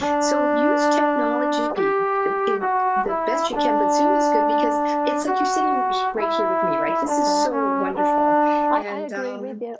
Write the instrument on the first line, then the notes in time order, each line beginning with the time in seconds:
trombone
0.00 D4
1.76 G4
2.61 F#4
3.08 E4
3.55 D4
5.26 F#4
6.18 E4
7.07 D4
7.50 C#4
7.96 D4